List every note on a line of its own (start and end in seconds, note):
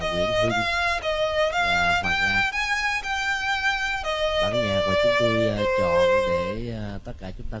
0.00 0.50 D#5
0.50 1.00 F5
1.02 1.52 D#5
1.52 2.03 F5
2.03 2.52 G5
2.52 3.02 G#5
3.03 4.03 G5
4.03 4.53 D#5
4.53 5.53 D5
5.56 6.57 C5